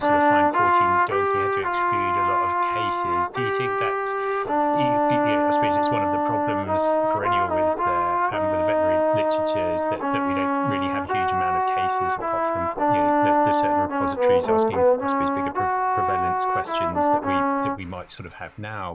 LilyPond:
\new Staff \with { instrumentName = "trombone" } { \time 4/4 \tempo 4 = 108 d'4 f'4 g'4 f'4~ | f'2 g'2 | d'1 | dis'4 f'8 dis'8 f'4 dis'4~ |
dis'2 cis'2 | fis'2 e'4 d'4~ | d'4 cis'8 b8 a8 b8 cis'4 | fis'2 e'8 d'8 cis'4 | }